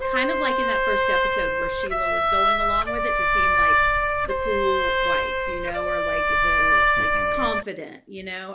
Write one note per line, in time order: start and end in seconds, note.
0.00 1.90 C5
1.90 2.85 E5
2.86 4.28 D5
4.28 5.71 C5
5.74 7.63 D5